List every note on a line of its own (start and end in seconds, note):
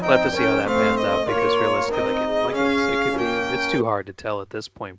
0.00 0.34 C4
0.00 0.32 D#4
0.00 0.32 D#5
0.00 0.65 G5
0.32 0.64 C#4
0.32 0.64 A#4
0.64 1.27 A3
0.64 1.26 C4
0.64 1.25 C5
0.64 0.96 F5
0.96 1.28 D#5
1.25 1.89 F4
1.25 2.19 A#4
1.25 1.91 C#5
1.31 1.90 A#3
1.90 2.51 C4
1.90 2.53 D#4
1.90 2.54 D#5
2.25 3.19 G#4
2.51 3.14 C#4
2.51 3.80 C#4
2.51 3.17 F5
3.16 3.80 A#3
3.16 3.81 A#4
3.16 3.81 G5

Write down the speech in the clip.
We'll have to see how that pans out because realistically, like it, like it's it could be it's too hard to tell at this point.